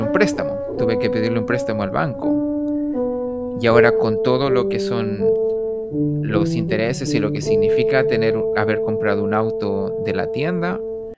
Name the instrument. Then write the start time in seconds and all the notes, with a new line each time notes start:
tuba
0.00 D4
0.35 C#4
0.76 B3
1.48 C#4
2.22 D4
2.93 B3
3.71 A3
4.46 G3
5.19 A3
5.91 D3
6.30 E3
6.67 F#3
7.04 D3
7.44 A3